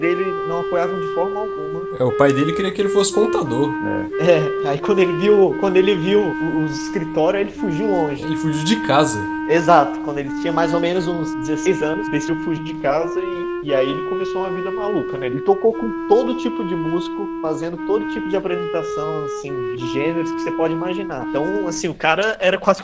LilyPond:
\new Staff \with { instrumentName = "clarinet" } { \time 4/4 \tempo 4 = 88 g'2. gis'4 | g'8 f'8 dis'4 g'4 f'4 | dis'2. d'4 | dis'2. d'4 |
dis'2. f'4 | fis'2. e'4~ | e'2 dis'4 gis'4~ | gis'8 fis'8 e'2 dis'4 | }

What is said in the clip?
dele não apoiavam de forma alguma. É, o pai dele queria que ele fosse contador. É, aí quando ele viu, quando ele viu o- os escritórios, ele fugiu longe. Ele fugiu de casa. Exato, quando ele tinha mais ou menos uns 16 anos, decidiu fugir de casa e, e aí ele começou uma vida maluca, né? Ele tocou com todo tipo de músico, fazendo todo tipo de apresentação, assim, de gêneros que você pode imaginar. Então, assim, o cara era quase